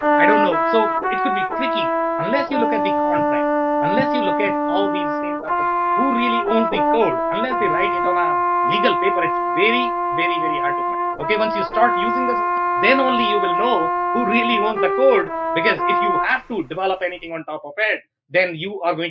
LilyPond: \new Staff \with { instrumentName = "trombone" } { \time 4/4 \tempo 4 = 118 d'4 e'4 fis'4 e'4~ | e'4 d'2.~ | d'2~ d'8. f'4~ f'16~ | f'8. e'8 d'8 e'4 f'4~ f'16~ |
f'1~ | f'2 e'4 f'4~ | f'1~ | f'4 g'4 e'4 f'4 | }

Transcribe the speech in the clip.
I don't know. So it could be tricky unless you look at the contract, unless you look at how these things are, who really owns the code, unless they write it on a legal paper, it's very, very, very hard to find. Okay, once you start using the system, then only you will know who really owns the code. Because if you have to develop anything on top of it, then you are going